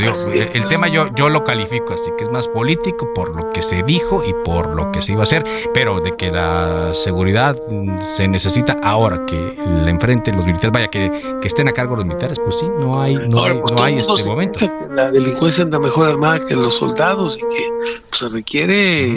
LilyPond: \new Staff \with { instrumentName = "bassoon" } { \time 4/4 \tempo 4 = 107 f4 g4 a4 ais4~ | ais2 a4 ais4 | a8 g8 a4 ais4 dis4~ | dis2 dis'4 d'4 |
c'4 d'4 dis'4. d'8 | c'8 ais8 gis8 f8 ais4 ais,4 | dis2 dis'8 cis'8 c'4 | ais4 c'8 ais8 a4 ais4 | }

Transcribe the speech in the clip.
digo, eh, el tema yo, yo lo califico así, que es más político por lo que se dijo y por lo que se iba a hacer, pero de que la seguridad mm, se necesita ahora que le enfrenten los militares, vaya, que, que estén a cargo los militares, pues sí, no hay, no hay, pues, no hay este momento. Que la delincuencia anda mejor armada que los soldados y que pues, se requiere